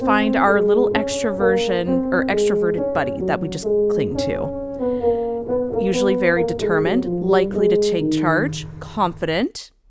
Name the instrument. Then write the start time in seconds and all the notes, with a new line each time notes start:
tuba
0.00 C4
0.46 G#3
0.93 C#4
1.39 A#3
1.86 C4
2.31 G#3
2.76 C#4
3.19 F#3
3.63 G#3
4.14 C#4
4.79 B3
5.00 A#3
5.48 B3
5.72 A#3
5.93 B3
6.35 A#3
6.59 G#3
6.83 F#3
7.05 F3
7.27 G3
7.54 G#3
7.98 D#3